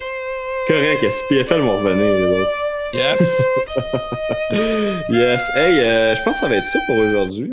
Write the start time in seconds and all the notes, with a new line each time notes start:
0.00 C5
1.46 D5
2.92 C5
3.67 D#5
5.12 F5
5.83 G5